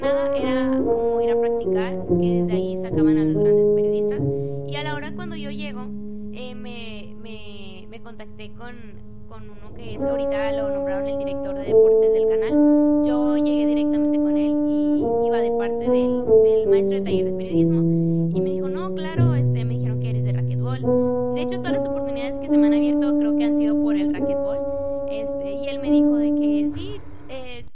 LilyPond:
\new Staff \with { instrumentName = "tuba" } { \time 4/4 \tempo 4 = 72 cis'8 c'8 ais4 fis8 f8 fis8 dis8 | gis4 cis4 gis2~ | gis1 | cis'2 a4 d'4~ |
d'2 ais4 b8 a8 | g8 fis8 e4 fis4 b,4~ | b,4 b4 cis'4 d'4~ | d'4 cis'2 d'4 | }